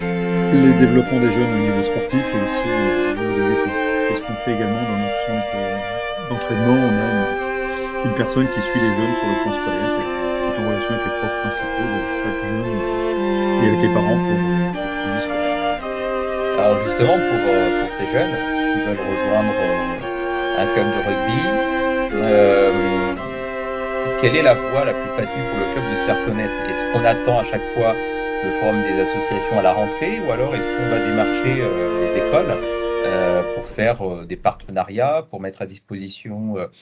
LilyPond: <<
  \new Staff \with { instrumentName = "violin" } { \time 4/4 \tempo 4 = 57 f''2 gis''4 g''4 | f''2 g''2 | a''2 g''2 | a''2 g''8 f''8 dis''4 |
f''4 g''4 gis''4 g''4~ | g''4 f''4 e''2 | f''8 g''8 gis''4 g''2~ | g''4 f''4 dis''4 d''4 | }
  \new Staff \with { instrumentName = "violin" } { \time 4/4 a'4 ais'4 c''4 ais'8 c''8 | d''2. c''4~ | c''4 d''2 c''4~ | c''2 d''4 c''4~ |
c''8 ais'4. c''4 cis''4 | c''4 gis'8 ais'8 c''2 | ais'4 b'4 ais'2~ | ais'2 c''4 ais'4 | }
  \new Staff \with { instrumentName = "viola" } { \time 4/4 c'4 d'4 dis'8 f'8 g'8 a'8 | ais'2 g'2 | f'2. e'4 | f'2 d'4 g'4 |
f'4 dis'2 f'4 | e'4 f'4 g'2 | f'2. dis'4~ | dis'4 f'2. | }
  \new Staff \with { instrumentName = "cello" } { \time 4/4 f4 ais4 c'8 d'8 dis'4 | ais2 b4 c'4 | f'8 e'8 d'8 c'8 ais2 | a8 g8 f4 ais4 c'4 |
d'4 dis'4 c'4 ais4 | c'4 cis'4 c'2 | cis'4 d'4 dis'2~ | dis'4 d'4 a4 ais4 | }
>>